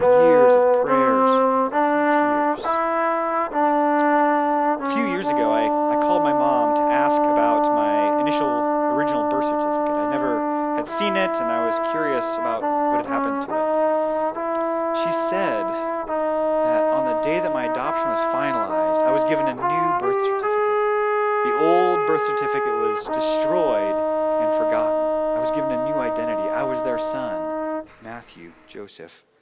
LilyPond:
\new Staff \with { instrumentName = "trombone" } { \time 4/4 \tempo 4 = 69 b4 c'4 d'4 e'4 | d'4. cis'8 d'2~ | d'1~ | d'8 e'2 d'8 cis'8 dis'8~ |
dis'8 e'2 dis'4.~ | dis'8 e'4 dis'4 f'8 g'8 gis'8~ | gis'2~ gis'8 dis'4.~ | dis'1 | }